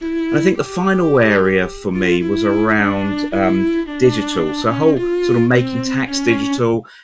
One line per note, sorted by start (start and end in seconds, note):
0.01 0.55 E4
0.55 1.92 G4
1.94 2.20 F4
2.20 2.75 E4
2.77 3.31 D4
3.31 3.86 E4
3.86 4.67 D4
4.67 4.95 C#4
4.97 5.50 F4
5.50 6.05 C4
6.07 6.60 C#4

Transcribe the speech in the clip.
And I think the final area for me was around um, digital. So, whole sort of making tax digital